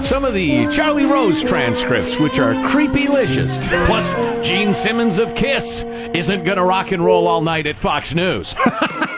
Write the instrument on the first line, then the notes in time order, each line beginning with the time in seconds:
tuba
0.00 C#4
0.48 D4
0.94 D#4
1.41 B3
2.32 C4
3.26 C3
3.70 F3
4.13 A#3
7.01 A3